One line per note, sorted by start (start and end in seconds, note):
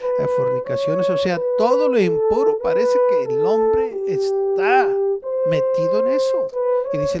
0.00 0.65 B4
0.65 1.30 C#5
1.32 1.97 B4
1.98 2.60 A4
2.60 3.25 B4
3.25 3.90 A4
3.91 5.22 G4
5.22 6.52 C5
6.52 6.84 B4
6.84 7.17 C#5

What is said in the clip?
eh, fornicaciones. O sea, todo lo impuro parece que el hombre está metido en eso. Y dice